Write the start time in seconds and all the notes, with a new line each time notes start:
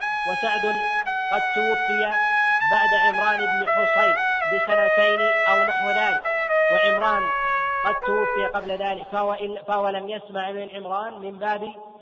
0.00 G#5
1.05 F#5
2.10 G#5
2.60 A5
3.12 G#5
3.38 F#5
3.66 E5
4.16 F#5
4.41 E5
4.68 D#5
5.17 E5
5.68 F#5
6.24 E5
6.48 D#5
7.01 C#5
8.02 B4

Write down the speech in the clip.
وسعد قد توفي بعد عمران بن حصين بسنتين أو نحو ذلك وعمران قد توفي قبل ذلك فهو, فهو لم يسمع من عمران من باب